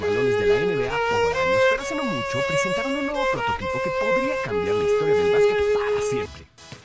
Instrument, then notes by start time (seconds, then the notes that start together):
violin
0.01 G#4
0.89 A#4
1.33 C5
1.79 C#5
3.13 C5
3.36 A#4
3.60 C5
4.48 G#4